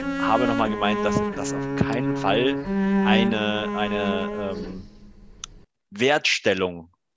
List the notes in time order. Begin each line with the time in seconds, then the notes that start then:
0.00 C#4
0.66 G#3
1.35 C#3
2.65 G3
3.31 G#3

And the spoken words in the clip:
habe nochmal gemeint, dass das auf keinen Fall eine, eine ähm, Wertstellung